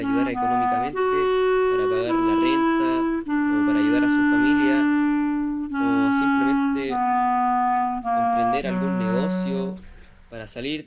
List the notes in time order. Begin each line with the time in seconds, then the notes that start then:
0.00 C#4
0.31 B3
0.93 F#4
2.05 E4
3.26 D4
5.70 C#4
6.86 B3
8.02 A#3
8.61 F#3